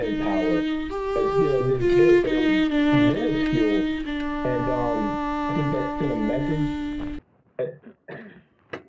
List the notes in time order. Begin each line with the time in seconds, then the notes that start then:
0.02 D#4
0.90 G4
1.80 F4
2.25 D#4
2.69 D4
3.15 D#4
4.05 D4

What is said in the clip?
in power. But you know, this is, but it was minuscule, and um, I think that sent a message. That,